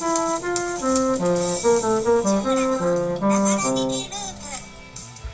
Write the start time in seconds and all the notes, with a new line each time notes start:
0.00 E4
0.41 F4
0.80 C4
1.18 F3
1.63 A#3
1.81 A3
2.04 A#3
2.23 G3
2.43 C4
2.79 F3
3.20 G3
3.61 C3